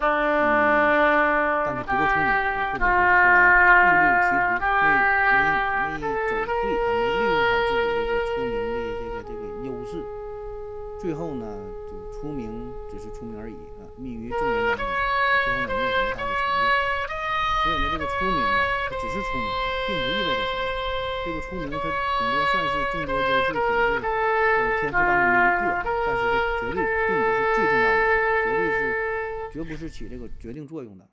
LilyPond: \new Staff \with { instrumentName = "oboe" } { \time 4/4 \tempo 4 = 65 d'2 g'4 f'4~ | f'4 g'4. a'8 ais'4~ | ais'2 gis'2~ | gis'2.~ gis'8 ais'8 |
cis''4 c''8 cis''4 dis''4 cis''8~ | cis''8 c''2. cis''8~ | cis''4 c''8 ais'8 a'4 f'4 | ais'4 a'2. | }